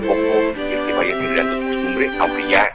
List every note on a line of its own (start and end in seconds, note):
0.00 0.56 A3
0.00 0.54 E4
0.00 0.53 A4
0.00 0.55 C5
0.54 1.06 B3
0.54 1.06 D4
0.54 2.65 G4
0.54 1.08 D5
1.06 2.12 C4
1.06 2.11 C4
1.06 1.60 E5
1.60 2.65 G5
2.11 2.65 B3
2.11 2.64 D4